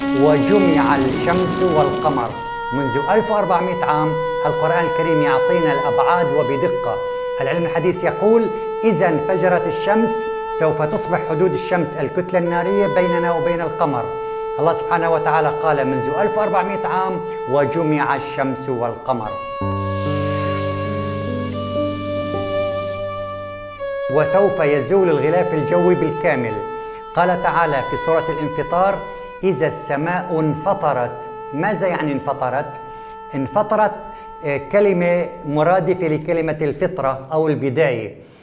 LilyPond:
\new Staff \with { instrumentName = "violin" } { \time 4/4 \tempo 4 = 53 cis'4 fis'4 ais'4 b'4~ | b'2. a'4~ | a'2. b'4 | a'1~ |
a'4 cis''2 d''4~ | d''4 cis''4 a'2 | b'2 a'2~ | a'1 | }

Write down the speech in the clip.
وجمع الشمس والقمر. منذ 1400 عام القرآن الكريم يعطينا الأبعاد وبدقة العلم الحديث يقول إذا انفجرت الشمس سوف تصبح حدود الشمس الكتلة النارية بيننا وبين القمر. الله سبحانه وتعالى قال منذ 1400 عام وجمع الشمس والقمر. وسوف يزول الغلاف الجوي بالكامل. قال تعالى في سورة الانفطار إذا السماء انفطرت. ماذا يعني انفطرت؟ انفطرت آه، كلمة مرادفة لكلمة الفطرة أو البداية.